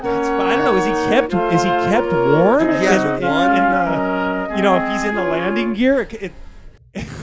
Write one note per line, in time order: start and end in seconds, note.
0.00 1.29 A#3
0.00 0.66 C#4
0.00 1.29 C#5
0.00 1.28 F#5
0.66 1.27 D#4
1.27 1.91 A3
1.27 2.55 F4
1.27 1.93 C5
1.27 1.94 F5
1.91 2.54 A#3
1.91 2.57 A#4
1.91 2.56 C#5
2.55 3.20 C4
2.55 3.19 D#4
2.55 2.85 G#4
2.55 3.19 D#5
2.85 3.17 F#4
3.20 3.84 C#4
3.20 4.49 C#4
3.20 3.84 F4
3.20 3.85 F5
3.84 4.49 F#3
3.84 4.48 A#4
3.84 5.12 D#5
4.48 5.11 G#3
4.48 5.12 C4
4.48 5.76 G#4
5.11 5.75 C#3
5.11 5.76 F4
5.11 5.78 C#5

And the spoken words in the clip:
That's But I don't know. Is he kept? Is he kept warm? Dude, he has in, in- one- in the. You know, if he's in the landing gear, it. it yeah,